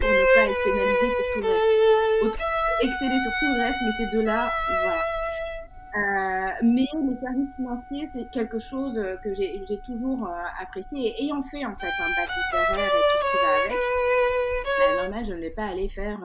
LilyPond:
\new Staff \with { instrumentName = "violin" } { \time 4/4 \tempo 4 = 127 c''4 b'2 a'4~ | a'4 e''4 fis''2~ | fis''4 e''2. | fis''1~ |
fis''1~ | fis''1~ | fis''4 g''4 fis''8 e''8 d''4 | cis''4 b'2 cis''4 | }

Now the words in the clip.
pour ne pas être pénalisée pour tout le reste. Autant exceller sur tout le reste, mais ces deux-là, voilà. Euh, mais les services financiers, c'est quelque chose que j'ai toujours euh, apprécié. Et ayant fait en fait un bac littéraire et tout ce qui va avec, bah, normal, je ne vais pas aller faire